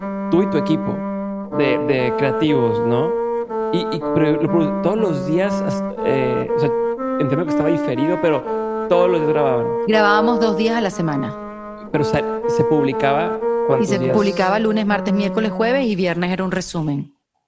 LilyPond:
\new Staff \with { instrumentName = "bassoon" } { \time 4/4 \tempo 4 = 121 g2. d4 | a4 ais2 a4 | d4 g4 fis4 g4 | a4 ais4 c'4 d'4 |
dis'4 a4 ais2 | dis2 gis2 | a4 ais4 a4 ais4 | f2 fis2 | }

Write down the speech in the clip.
tú y tu equipo de, de creativos, ¿no? Y, y pero lo todos los días, as- eh, o sea, entiendo que estaba diferido, pero todos los días grababan. Grabábamos dos días a la semana Pero sa- se publicaba y cuántos se días. publicaba lunes, martes, miércoles, jueves y viernes era un resumen.